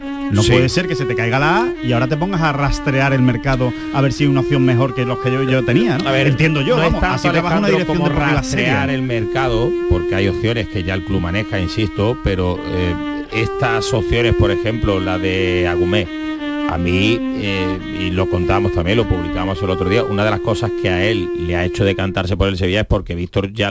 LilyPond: \new Staff \with { instrumentName = "viola" } { \time 4/4 \tempo 4 = 86 cis'8 f'8 fis'4 f'8 dis'8 d'4~ | d'4 dis'4 f'4 g'4 | f'8 dis'8 d'2 dis'8 d'8 | c'4 f'2 dis'4~ |
dis'2 d'4 g'4 | f'4 dis'4 f'4 dis'8 d'8 | c'4 d'8 dis'8 f'4 d'4 | g'4 f'2. | }